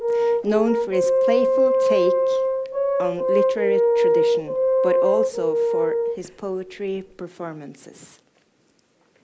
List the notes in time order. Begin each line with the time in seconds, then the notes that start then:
0.00 A#4
0.46 G#4
0.66 A#4
0.91 C5
2.71 C#5
3.16 C5
3.56 A#4
4.46 C5
5.33 A#4